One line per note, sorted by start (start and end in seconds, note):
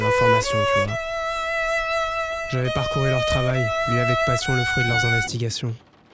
0.00 0.43 B4
0.43 0.87 C#5
0.87 2.64 E5
2.64 3.52 D#5
3.54 4.41 E5
4.41 5.28 F#5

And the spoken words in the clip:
l'information, tu vois. J'avais parcouru leur travail, lu avec passion le fruit de leurs investigations.